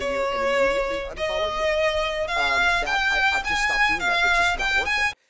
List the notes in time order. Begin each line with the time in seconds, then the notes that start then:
0.00 C#5
1.16 D#5
2.27 F5
2.86 G5
3.44 G#5
3.99 F5
4.58 G5
4.85 G#5